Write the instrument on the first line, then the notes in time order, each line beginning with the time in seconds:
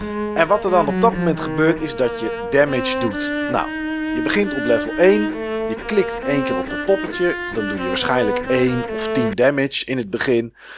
cello
0.00 G#3
0.45 A#3
0.67 G#3
0.88 F#3
1.14 F3
1.33 D#3
1.78 A#3
2.67 C4
3.11 D4
3.54 D#4
4.44 D4
4.87 D#4
5.33 A3
5.81 A#3
6.21 C4
6.67 D4
6.88 D#4
7.11 F4
7.56 D4
7.77 C4
8.00 B3
8.44 C4
8.66 A#3
8.88 A3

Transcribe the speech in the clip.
En wat er dan op dat moment gebeurt, is dat je damage doet. Nou, je begint op level 1. Je klikt één keer op dat poppetje. Dan doe je waarschijnlijk 1 of 10 damage in het begin.